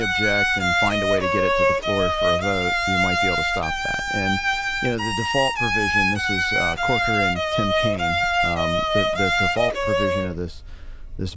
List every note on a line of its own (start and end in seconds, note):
0.00 0.60 F#5
0.60 0.89 F5
0.89 1.19 D#5
1.20 1.80 C#5
1.82 2.41 D#5
2.41 3.61 F5
3.62 4.97 G5
4.97 5.56 A#5
5.56 6.15 G#5
6.15 6.75 F#5
6.77 7.35 F5
7.35 7.95 D#5
7.98 8.55 F5
8.55 9.15 D#5
9.15 9.56 F5
9.56 9.71 D#5
9.74 10.34 C#5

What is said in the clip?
object and find a way to get it to the floor for a vote, you might be able to stop that. And you know, the default provision. This is uh, Corker and Tim Kaine. Um, the the default provision of this this